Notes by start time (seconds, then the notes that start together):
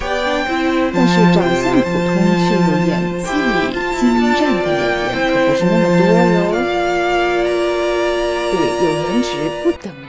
0.00 B3 G4 D5 G5
0.25 D4
0.44 C4 E4 C5
0.92 F3 F4 A5
1.41 C3 G5
1.61 A5
1.74 E4 G5
1.83 F3 F4 A5
3.24 E4 G4 G5
3.72 F4 A5
3.93 E4
4.18 D4 D5
4.42 C4
4.64 A#3 G5
5.12 C4 E4 C5
5.58 F3 F4 A5
6.50 A#3 D5 F5
7.44 A#5